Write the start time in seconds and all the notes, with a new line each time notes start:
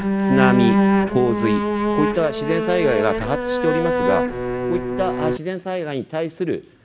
0.00 G3
1.08 G#3
2.14 A3
3.22 B3
4.29 B2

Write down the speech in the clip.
津波、洪水、こういった自然災害が多発しておりますが、こういった自然災害に対する